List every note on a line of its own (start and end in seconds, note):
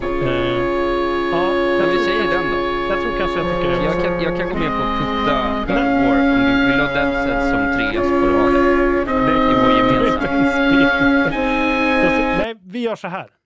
0.00 3.39 C#3
0.00 4.52 F4
0.00 12.44 G#4
0.00 4.53 C#5
3.42 4.52 F3
4.52 5.65 G#3
4.52 5.65 C4
4.52 5.66 D#5
5.66 6.79 C#4
5.66 7.92 C#4
5.66 7.93 F5
6.80 7.93 C#3
7.92 9.06 C#4
7.92 9.05 F4
7.92 9.06 C#5
9.06 10.19 C4
9.06 10.18 D#4
9.06 10.19 D#5
10.18 11.30 C#4
10.18 11.32 C#4
10.18 11.31 F5
11.30 12.44 C4
11.30 12.43 D#4
11.30 12.44 G#5